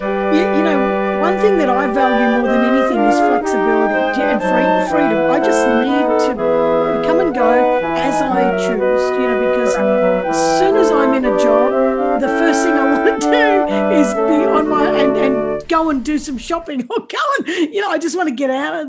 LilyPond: <<
  \new Staff \with { instrumentName = "flute" } { \time 4/4 \tempo 4 = 123 d''1 | g''4 dis''4 f''4 g''4~ | g''4 a''4 g''8 fis''4.~ | fis''4 e''2 fis''4 |
gis''4 fis''8 e''8 dis''2 | e''4 g''4 c''4 d''4 | e''8 f''8 g''2 fis''4 | e''2 d''2 | }
  \new Staff \with { instrumentName = "clarinet" } { \time 4/4 b'1 | d''4 c''4 ais'8 gis'8 g'4 | c''8 b'8 c''4 b'4 c''4 | b'8 a'8 gis'2 b'4~ |
b'4 ais'4 b'2~ | b'2 a'4 g'4~ | g'4 a'2. | b'4 a'8 g'8 fis'2 | }
  \new Staff \with { instrumentName = "horn" } { \time 4/4 g'1~ | g'2 f'4 dis'4~ | dis'8 d'8 dis'4 e'2 | dis'4 b2 dis'4 |
e'8 dis'8 cis'8 fis'2~ fis'8 | b4 e'2 d'4 | c'8 d'8 e'2 d'4~ | d'4 cis'4 a2 | }
  \new Staff \with { instrumentName = "bassoon" } { \time 4/4 g1 | b4 c'4 d'4 dis'4 | gis4 fis4 e4 a4 | b4 e2 b4 |
e4 fis4 b2 | g8 fis8 e4 a4 b4 | c'4 cis'2 d'4 | g4 a4 d2 | }
>>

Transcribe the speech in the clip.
you, you know, one thing that I value more than anything is flexibility and free freedom. I just need to come and go as I choose, you know, because right. as soon as I'm in a job, the first thing I want to do is be on my and and go and do some shopping or go and you know I just want to get out of